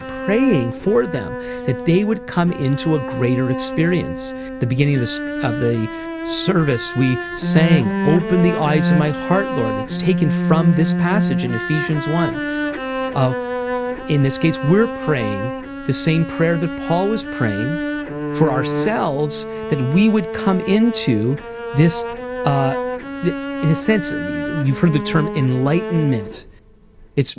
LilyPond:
\new Staff \with { instrumentName = "cello" } { \time 4/4 \tempo 4 = 73 c'4 b2 c'4~ | c'2 d'4 e'4 | f'4 f8 g8 a8 f8 c'4 | f2 f'8 e'8 d'8 c'8 |
b4 c'2 cis'4~ | cis'4 d'4 d4 a4~ | a2 ais4 b4 | cis'4 d'4 gis4 a4 | }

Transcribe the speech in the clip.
praying for them that they would come into a greater experience. The beginning of the, of the service, we sang, Open the eyes of my heart, Lord. It's taken from this passage in Ephesians 1. Uh, in this case, we're praying the same prayer that Paul was praying for ourselves, that we would come into this uh, in a sense, you've heard the term enlightenment. It's